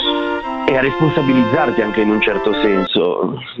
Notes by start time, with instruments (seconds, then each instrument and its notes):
0.00 bassoon D4, clarinet F4, oboe A#4, flute A#5
0.42 clarinet C4, bassoon E4, oboe C5
0.83 clarinet F4, bassoon F4, flute A5
1.24 bassoon F3
1.66 bassoon F4
2.28 bassoon E4, clarinet G4
2.49 bassoon D4, clarinet A4, oboe F5
2.69 bassoon C4, oboe E5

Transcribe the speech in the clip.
e a responsabilizzarti anche in un certo senso.